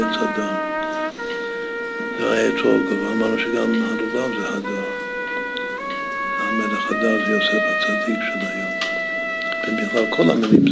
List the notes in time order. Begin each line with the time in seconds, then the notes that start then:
0.00 D#4
1.17 A#4
4.63 B4
5.77 C#5
6.90 D#5
8.05 E5